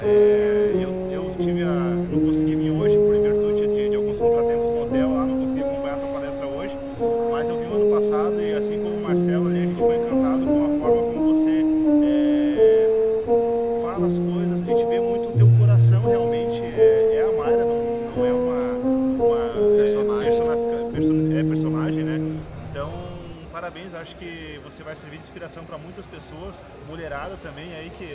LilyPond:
\new Staff \with { instrumentName = "tuba" } { \time 4/4 \tempo 4 = 86 gis4 fis4 f4 dis4 | gis2 ais4 c'4 | cis'2 ais4 gis4~ | gis4 f4 ais8 c'8 d'8 ais8 |
dis'4 d'4 a4 ais4 | f4 ais4 ais,4 ais4 | a4 ais4 b4 c'8 ais8 | gis4 ais4 dis2 | }